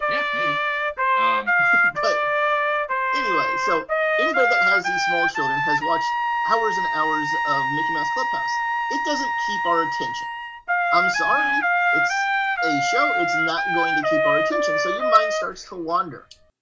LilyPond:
\new Staff \with { instrumentName = "trumpet" } { \time 4/4 \tempo 4 = 124 d''2 c''4 f''4 | d''2 c''2 | dis''4 f''4 g''4 a''4 | ais''1~ |
ais''1~ | ais''2 f''4 gis''4 | f''4 g''4 f''2 | g''4 dis''4 d''4 dis''4 | }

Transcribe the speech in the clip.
Yeah, maybe. Um, but anyway, so anybody that has these small children has watched hours and hours of Mickey Mouse Clubhouse. It doesn't keep our attention. I'm sorry. No. It's a show. It's not going to keep our attention. So your mind starts to wander.